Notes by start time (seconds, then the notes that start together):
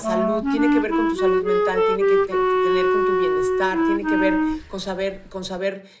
0.00 A3
0.42 C#4
0.55 D4
0.88 E4
1.15 F#4
1.42 G#4
1.73 A4
1.98 G4
2.28 F#4
3.70 E4
3.99 D#4